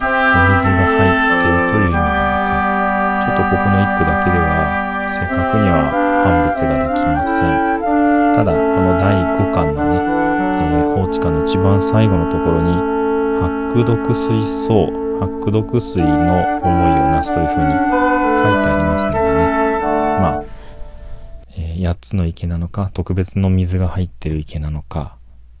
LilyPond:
<<
  \new Staff \with { instrumentName = "flute" } { \time 4/4 \tempo 4 = 94 e''2 d''2~ | d''1~ | d''16 e''4 f''4 e''8 f''8 g''8.~ | g''16 f''4 e''2 fis''8.~ |
fis''4~ fis''16 e''2~ e''8.~ | e''1~ | e''4 fis''4 g''4 fis''4~ | fis''4 e''2 fis''4 | }
  \new Staff \with { instrumentName = "oboe" } { \time 4/4 g'4 a'2 g'4~ | g'1~ | g'2.~ g'16 a'8.~ | a'1~ |
a'1~ | a'1~ | a'1 | b'2 a'2 | }
  \new Staff \with { instrumentName = "clarinet" } { \time 4/4 c'2. b4~ | b1~ | b16 c'4 d'4 c'8 d'8 e'8.~ | e'16 d'4 cis'2 d'8.~ |
d'4~ d'16 cis'2~ cis'8.~ | cis'1~ | cis'4 d'4 e'4 d'4~ | d'2 cis'4 a4 | }
  \new Staff \with { instrumentName = "bassoon" } { \time 4/4 c'8 b8 a4 f4 g4~ | g1~ | g16 c'4 b4 c'4 cis'8.~ | cis'16 d'4 a2 d8 e16~ |
e16 fis8 d8 a2~ a8.~ | a1~ | a4 d'4 cis'4 d'8 cis'8 | b8 a8 g4 a4 d4 | }
>>